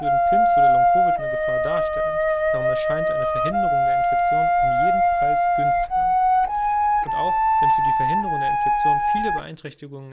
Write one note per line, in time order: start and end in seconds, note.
0.00 1.17 F5
1.17 3.51 D#5
3.51 5.87 F5
5.87 6.46 F#5
6.47 7.05 G#5
7.06 8.22 A5
8.22 9.40 G#5